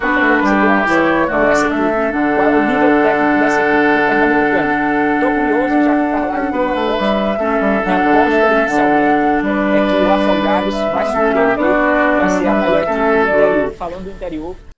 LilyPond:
<<
  \new Staff \with { instrumentName = "flute" } { \time 4/4 \tempo 4 = 140 b'2 cis''4 d''4 | e''4 fis''2.~ | fis''1~ | fis''1~ |
fis''16 e''2 fis''4 e''8.~ | e''16 fis''4.~ fis''16 d''2~ | d''4 e''2 d''4~ | d''4 e''2 d''4 | }
  \new Staff \with { instrumentName = "oboe" } { \time 4/4 fis'4 g'2 fis'4 | a'1~ | a'1~ | a'2.~ a'16 b'8.~ |
b'4~ b'16 a'2~ a'8.~ | a'2 b'2~ | b'2 a'8 g'8 fis'4~ | fis'4 b'4 a'2 | }
  \new Staff \with { instrumentName = "clarinet" } { \time 4/4 d'2 e'4 a8 d'8~ | d'8 cis'8 d'2.~ | d'1~ | d'1~ |
d'4~ d'16 cis'4 d'4. cis'16~ | cis'16 d'2.~ d'8.~ | d'4. cis'16 b16 cis'4 d'4~ | d'2 cis'4 fis'4 | }
  \new Staff \with { instrumentName = "bassoon" } { \time 4/4 b8 a8 g4 e4 d4 | a4 d2.~ | d1~ | d4~ d16 d'4. cis'8 b8 a16~ |
a16 g4 a8 g8 fis8 d8 a8.~ | a16 d4.~ d16 g2~ | g4. gis8 a8 ais8 b4~ | b8 fis8 g8 e8 a4 d4 | }
>>